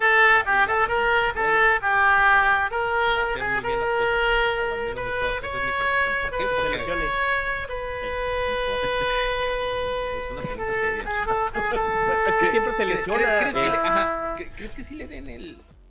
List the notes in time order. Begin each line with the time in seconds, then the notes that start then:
0.00 A4
0.45 G4
0.67 A4
0.88 A#4
1.35 A4
1.81 G4
2.70 A#4
3.39 G#4
3.63 A#4
4.96 B4
5.42 C#5
6.31 B4
6.77 C#5
7.69 B4
10.58 A4
11.05 G#4
11.26 A4
11.53 G#4
11.74 A4
13.08 G#4
13.53 E4